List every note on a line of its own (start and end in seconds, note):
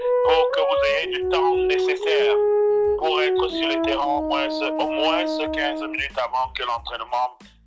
0.00 0.49 B4
0.49 0.99 C#5
1.03 1.99 F#4
1.99 2.99 G#4
3.01 3.50 F#4
3.50 4.00 E4
4.01 6.01 D#4